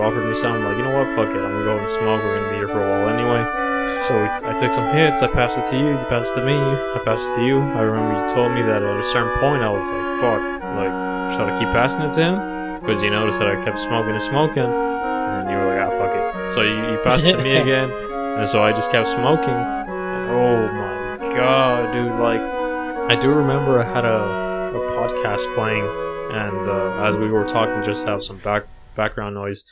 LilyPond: <<
  \new Staff \with { instrumentName = "flute" } { \time 4/4 \tempo 4 = 68 d''4 e''2 fis''4~ | fis''8 g''8 a''8 g''8 fis''8 e''4. | gis''4 fis''8 gis''2~ gis''8 | fis''2~ fis''8 gis''4.~ |
gis''8 fis''4 f''4 dis''4.~ | dis''8 f''4 fis''4 gis''4. | fis''2.~ fis''8 e''8 | dis''8 cis''2~ cis''8 b'4 | }
  \new Staff \with { instrumentName = "oboe" } { \time 4/4 a'4. b'8 cis''4 d''4~ | d''4 e''4 b'2~ | b'4 a'4 d''4 cis''4 | ais'2~ ais'8 cis''4 c''8~ |
c''8 ais'4 gis'8 cis''4. c''8~ | c''8 cis''2 b'8 ais'8 b'8 | cis''4 b'4 cis''8 b'8 ais'4 | b'2 ais'4 fis'4 | }
  \new Staff \with { instrumentName = "clarinet" } { \time 4/4 fis'4 e'4 a'2 | b'4 a'2 g'4 | fis'8 e'8 fis'2 f'4 | cis'2 dis'8 f'4 dis'8~ |
dis'8 cis'8 dis'8 f'8 fis'16 gis'16 ais'4 gis'8~ | gis'4. cis'4 fis'4. | cis'8 dis'8 e'8 dis'8 cis'4 fis'4~ | fis'4 gis'4 fis'8 e'8 dis'4 | }
  \new Staff \with { instrumentName = "bassoon" } { \time 4/4 d'4 cis'4 a4 d'4 | cis'8 b8 cis'4 dis'4 e'4 | b8 cis'8 d'8 cis'8 b4 cis'4 | fis2~ fis8 f8 fis8 gis8~ |
gis8 ais8 c'8 cis'8 ais8 fis8 dis8 gis8~ | gis8 cis'8 b8 ais8. gis16 fis4 gis8 | ais8 b8 cis'8 b8 ais4 fis4 | b4 e4 fis4 b,4 | }
>>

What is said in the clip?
offered me some. Like, you know what? Fuck it, I'm gonna go and smoke. We're gonna be here for a while anyway. So we, I took some hits. I passed it to you. You passed it to me. I passed it to you. I remember you told me that at a certain point, I was like, "Fuck! Like, should I keep passing it to him?" Because you noticed that I kept smoking and smoking, and you were like, "Ah, fuck it." So you, you passed it to me again, and so I just kept smoking. And oh my god, dude! Like, I do remember I had a a podcast playing, and uh, as we were talking, just to have some back background noise.